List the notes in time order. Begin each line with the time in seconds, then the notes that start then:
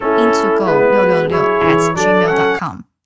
0.00 A3 C#4 E4 A4
0.65 G#3 B3 B4
1.01 F#4
1.28 F#3 E4 G#4 C#5
1.63 E3
1.95 F#3 D4 A4 D5
2.27 C#4 F#5